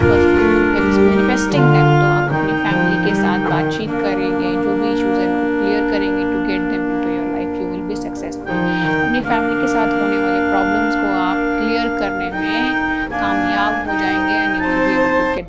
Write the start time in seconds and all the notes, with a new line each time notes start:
0.00 A#3 D4 F4 A#4
0.38 A3
0.77 G3 G4
1.14 D#4
1.52 D3 F4 A#4 F5
2.29 D#3 D#4 G5
2.69 F3
3.07 G3
3.49 D#3
3.83 A#3 D4 F5
8.44 F3 D#4 G5
8.83 D#3
9.23 A#3 D4 F5
12.30 D#4 G5
13.08 A#3 D4 G#5
13.85 D#4 G5
14.59 C4 C5 A5